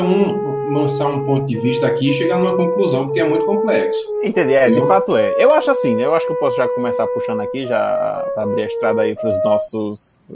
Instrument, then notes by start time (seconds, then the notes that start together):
horn
0.00 G#4
1.53 A#4
2.04 B4
3.06 A4
4.05 G#4
4.33 A4
4.58 B4
5.07 C#5
5.57 B4
7.63 D#5
8.13 C#5
8.40 B4
8.63 A#4
9.16 D#5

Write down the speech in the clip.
um lançar um ponto de vista aqui e chegar numa conclusão, porque é muito complexo. Entendi, é, de Eu- fato é. Eu acho assim, né? Eu acho que eu posso já começar puxando aqui, já para abrir a estrada aí para os nossos,